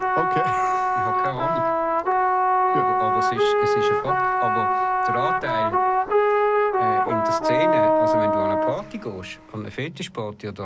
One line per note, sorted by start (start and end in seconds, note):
0.00 1.35 F#4
1.39 2.05 E4
2.05 3.35 F#4
3.35 4.03 G#4
4.07 5.42 F#4
5.42 5.72 E4
5.72 6.06 F#4
6.10 6.73 G#4
6.73 7.06 F#4
7.08 7.41 E4
7.41 8.76 D#4